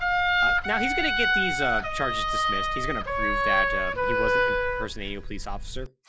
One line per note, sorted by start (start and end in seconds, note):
0.00 0.61 F5
0.63 1.83 F#5
1.83 3.04 D#5
3.06 3.96 C#5
3.96 4.87 B4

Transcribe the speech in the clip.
Uh, now he's going to get these uh, charges dismissed. He's going to prove that uh, he wasn't impersonating a police officer